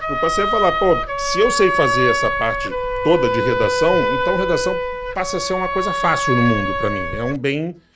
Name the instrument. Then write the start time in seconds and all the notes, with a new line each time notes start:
oboe
0.00 D#5
1.07 C#5
2.70 B4
5.16 C#5